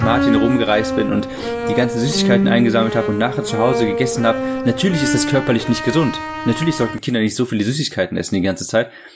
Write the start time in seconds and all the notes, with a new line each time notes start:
0.00 C#4
0.67 C4
1.42 A#3
2.11 G3
2.79 G#3
3.48 A#3
4.19 C4
4.89 D4
5.60 D#4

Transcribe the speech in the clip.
Martin rumgereist bin und die ganzen Süßigkeiten eingesammelt habe und nachher zu Hause gegessen habe. Natürlich ist das körperlich nicht gesund. Natürlich sollten Kinder nicht so viele Süßigkeiten essen die ganze Zeit.